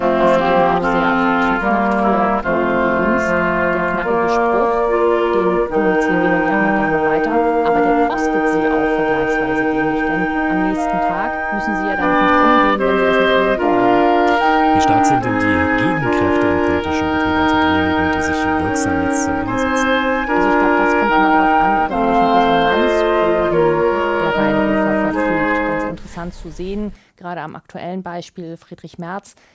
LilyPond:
<<
  \new Staff \with { instrumentName = "flute" } { \time 4/4 \tempo 4 = 74 f'8 g'8 a'4 ais'4 c''4~ | c''4 d''2 g''4~ | g''4 f''4 g''2~ | g''4~ g''16 f''8 g''2 dis''16~ |
dis''8. f''4 g''4 gis''4~ gis''16~ | gis''8. g''2.~ g''16 | gis''2 g''4 f''4 | dis''4 cis''4 dis''4 c''4 | }
  \new Staff \with { instrumentName = "oboe" } { \time 4/4 c'4 f'4. e'8 f'4~ | f'2 ais'2~ | ais'1~ | ais'2~ ais'8. d''4 c''16~ |
c''8. ais'2 gis'4 ais'16~ | ais'1 | c''4 ais'2 c''4~ | c''4 ais'2 gis'4 | }
  \new Staff \with { instrumentName = "clarinet" } { \time 4/4 a8 ais8 c'4 ais4 a4~ | a4 ais4 f'4 dis'4~ | dis'4. d'8 dis'2~ | dis'2~ dis'8. d'4 g'16~ |
g'8. f'4 dis'8 d'8 dis'4 f'16~ | f'8. dis'2.~ dis'16~ | dis'4 f'4 dis'4 c'4 | f'2 dis'2 | }
  \new Staff \with { instrumentName = "bassoon" } { \time 4/4 f2 g4 f,4 | f4 ais2 dis8 f8 | g8 dis8 ais4 dis2~ | dis8. dis'2 b4 c'16~ |
c'8. d'4 dis'4 c'4 d'16~ | d'8. dis'2~ dis'16 cis'4 | c'4 d'4 dis'4 a4~ | a4 ais8 gis8 g4 gis4 | }
>>